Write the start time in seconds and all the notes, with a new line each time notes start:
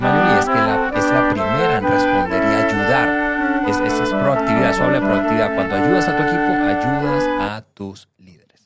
0.00 G3 B3 D4 G4
0.45 C4 E4
0.64 F#4 A4
0.90 B3 D4 G4 D5
1.35 A3 A4 C5 E5
1.58 F#5
1.80 B3 D4 B4 G5
2.23 C#4 E4 A4
2.30 E5
2.71 D4 F#5
3.38 C#4
3.63 B3 B4
3.87 A3
4.08 G3 E5
4.31 A3 C#4 A4
4.54 G3
4.75 F#3 D4 D5
4.99 G3 B4 E5
5.22 A3 A4
5.46 C#4
5.67 D3 D4 F#5
6.57 D4
7.00 B3 B4 G#5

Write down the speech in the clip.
mayoría, es que la, es la primera en responder y ayudar. Es, es, es proactividad, eso habla de proactividad. Cuando ayudas a tu equipo, ayudas a tus líderes.